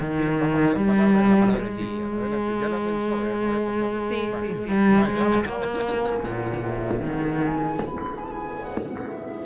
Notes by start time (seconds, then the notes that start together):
0.00 D#3
0.76 G3
1.58 G#3
4.68 G3
5.05 G#3
5.45 A#3
6.23 A#2
7.00 D#3